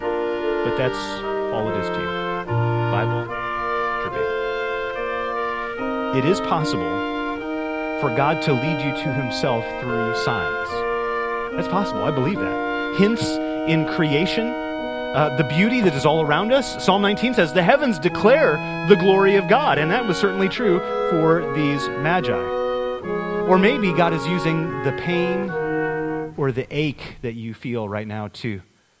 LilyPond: <<
  \new Staff \with { instrumentName = "oboe" } { \time 4/4 \tempo 4 = 73 ais'2 c''4 ais'4 | d''4 f''4 d''4 dis''4 | f''4 g''2. | f''4 d''4 dis''4 f''4 |
fis''1~ | fis''2 gis''2 | fis''4 e''4 cis''4 dis''4 | cis''8 b'8 ais'4 gis'4 fis'4 | }
  \new Staff \with { instrumentName = "clarinet" } { \time 4/4 f'4 g'4 a'4 f'4 | ais'4 c''4. ais'4 a'8 | ais'2. c''4~ | c''4 ais'4. a'8 ais'4~ |
ais'2 b'2~ | b'1 | ais'4 gis'4. fis'4. | gis'4. fis'4 f'8 dis'4 | }
  \new Staff \with { instrumentName = "trombone" } { \time 4/4 d'4. dis'4 f'8 d'4 | f'2. dis'4 | f'4 dis'2. | f'2 dis'4 f'4 |
dis'1~ | dis'2 e'4 dis'4 | cis'4 b4 cis'4 b4 | gis4 cis'4. b8 ais4 | }
  \new Staff \with { instrumentName = "tuba" } { \time 4/4 ais8 a8 g4 f4 ais,4 | ais4 a4 ais4 c'4 | d'4 dis'4. d'8 c'8 ais8 | a4 ais4 c'4 d'4 |
dis'2 b2~ | b2 e2 | fis4 gis4 ais4 b4 | f4 fis4 cis4 dis4 | }
>>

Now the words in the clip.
but that's all it is to you Bible trivia. It is possible for God to lead you to himself through signs. That's possible. I believe that. Hints in creation, uh, the beauty that is all around us. Psalm 19 says, The heavens declare the glory of God. And that was certainly true for these magi. Or maybe God is using the pain or the ache that you feel right now to